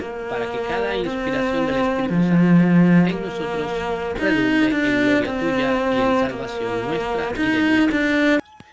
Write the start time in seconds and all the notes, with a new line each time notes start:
0.00 A#3
1.04 C4
2.09 F3
3.10 A#3
4.19 D#4
4.71 D4
5.25 C4
6.29 A#3
7.36 D#4
7.91 D4